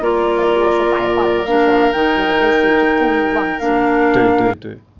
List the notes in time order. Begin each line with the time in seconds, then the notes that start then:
0.00 A#3 F4 A#4 D5
0.95 A#2
1.45 A#3 D4 F5
1.92 D#3 D#4 G5
3.59 A#3 D4 F5